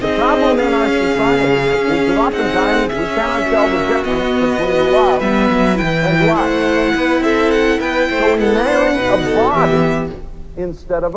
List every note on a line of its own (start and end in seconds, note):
0.00 0.58 C4
0.00 0.59 D#4
0.00 3.44 G#4
0.00 0.56 D#5
0.56 1.15 C#4
0.56 2.31 C#4
0.56 2.29 F5
1.15 1.73 C#3
1.74 2.31 C#4
2.31 2.89 C4
2.31 2.89 D#4
2.31 2.88 F#5
2.88 4.05 C#4
2.88 3.46 C#4
2.88 4.03 E5
3.44 4.04 A#3
3.44 4.59 F#4
4.03 5.20 B3
4.03 4.62 B3
4.03 5.19 D#5
4.60 5.20 F#4
4.60 6.33 B4
5.20 5.49 G3
5.20 5.74 B3
5.20 5.77 E5
5.51 5.79 F#3
5.74 8.92 E4
5.74 6.35 G5
5.81 6.36 E3
6.35 6.93 A3
6.35 6.93 C5
6.35 7.22 F#5
6.93 7.20 B3
6.93 7.22 B4
7.20 7.78 C4
7.20 7.80 A4
7.20 7.50 E5
7.50 7.79 F#5
7.79 8.09 B3
7.79 8.08 B4
7.79 8.37 G5
8.09 8.37 A3
8.09 8.37 C5
8.37 8.95 B3
8.37 8.65 A4
8.37 9.50 F#5
8.65 8.93 C5
8.93 9.52 B2
8.93 9.53 D#4
8.93 9.21 B4
9.24 9.53 A4
9.50 10.09 E3
9.50 10.13 B3
9.50 10.11 G4
9.50 10.08 E5